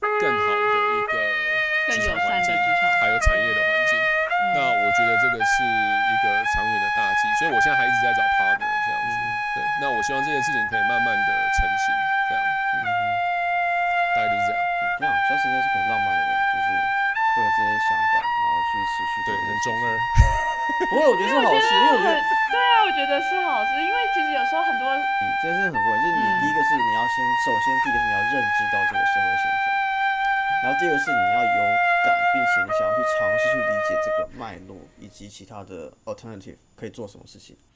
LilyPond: \new Staff \with { instrumentName = "trumpet" } { \time 4/4 \tempo 4 = 56 gis'4 dis''4 f''4 dis''4 | f''4 g''4 gis''4 g''4 | gis''2 g''2 | f''2 g''2 |
a''4 ais''2. | a''4 g''2. | a''4 ais''4 gis''4 g''4~ | g''4 f''4. dis''4. | }